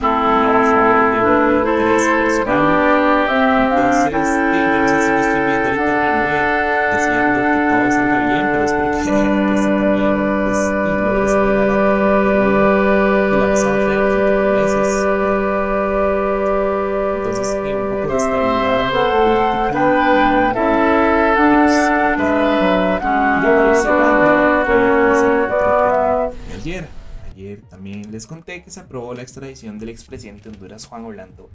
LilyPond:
<<
  \new Staff \with { instrumentName = "flute" } { \time 4/4 \tempo 4 = 73 a'4. b'8 c''4 d''4 | e''8 f''8 g''2 fis''4~ | fis''2. d''4~ | d''1~ |
d''1~ | d''2 e''4 fis''4 | g''4 e''4 fis''4 e''4 | fis''8 e''8 d''4 cis''4 d''8 e''8 | }
  \new Staff \with { instrumentName = "oboe" } { \time 4/4 e'2 a'4 g'4~ | g'4 a'2.~ | a'2. b'4~ | b'1~ |
b'1~ | b'2 c''2 | b'4 a'2 b'4 | fis'1 | }
  \new Staff \with { instrumentName = "clarinet" } { \time 4/4 c'4. d'8 e'4 d'4 | c'8 d'8 e'2 d'4~ | d'1~ | d'4. g'2~ g'8~ |
g'1~ | g'2. a'4 | d'4 e'4 d'2 | cis'4 d'4 cis'4 b4 | }
  \new Staff \with { instrumentName = "bassoon" } { \time 4/4 a2. b4 | c'4 cis'2 d'4~ | d'2 d4 g4~ | g1~ |
g1~ | g2 c'4 b16 a8. | b4 cis'4 d'4 gis8 fis8 | gis8 ais8 b4 ais4 b4 | }
>>